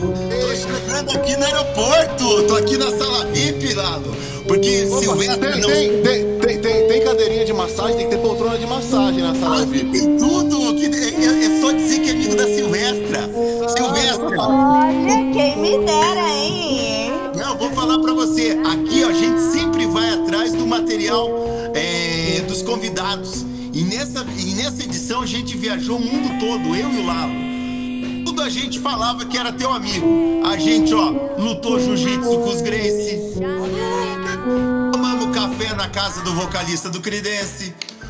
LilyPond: \new Staff \with { instrumentName = "tuba" } { \time 4/4 \tempo 4 = 54 fis4 cis'4 gis4 cis4 | g4 gis4 a4 ais4 | c'4 d'4 dis'4 gis4 | ais4 c'4 gis4 cis'4 |
dis'4 e'2 ais4 | fis4 b2.~ | b2. e'8 dis'8 | cis'8 b8 ais8 gis8 fis4 b4 | }